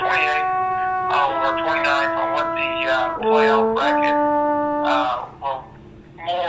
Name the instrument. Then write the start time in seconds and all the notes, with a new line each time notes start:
trombone
0.00 F#4
1.28 E4
3.20 A3
3.81 D4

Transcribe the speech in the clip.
28th or 29th on what the uh, playoff bracket uh, will more